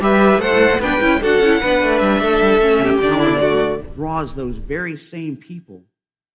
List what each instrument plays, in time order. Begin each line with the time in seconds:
0.00 cello G3, viola G4, violin B4 E5
0.37 cello A3, viola A4, violin C5 F#5
0.79 cello B3, viola D4, violin B4 G5
1.00 cello C#4, viola E4
1.20 cello D4, viola F#4, violin A4 F#5
1.40 cello C#4, viola E4
1.60 cello B3, viola D4, violin B4
1.82 cello A3
1.98 cello G3, violin E5
2.20 cello A3, violin A4
2.41 cello G3
2.58 cello A3, viola C#4
2.83 violin G4
3.01 cello D3, viola D4, violin D5
3.18 violin E4
3.40 viola A3, violin F#4